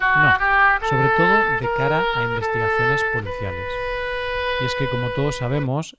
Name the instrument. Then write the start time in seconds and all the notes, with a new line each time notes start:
oboe
0.00 F#4
0.38 G4
0.81 A4
1.62 A#4
2.41 A4
3.25 B4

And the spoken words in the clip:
No, sobre todo de cara a investigaciones policiales. Y es que, como todos sabemos,